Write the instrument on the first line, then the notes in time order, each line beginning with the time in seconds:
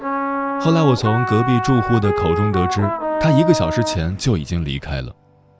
trombone
0.00 C#4
1.04 F#4
2.03 G#4
2.53 F#4
2.80 E4
3.00 D#4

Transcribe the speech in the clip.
后来我从隔壁住户的口中得知，他一个小时前就已经离开了。